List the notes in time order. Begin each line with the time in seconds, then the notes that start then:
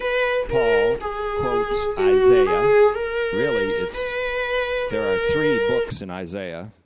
0.00 B4
0.50 A#4
1.01 G#4
1.98 F#4
2.45 G#4
2.94 A#4
3.93 B4
4.90 A#4